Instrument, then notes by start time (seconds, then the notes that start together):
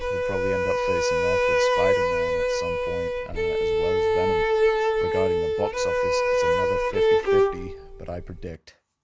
violin
0.00 B4
3.35 A4
5.72 B4
6.93 A4
7.25 G4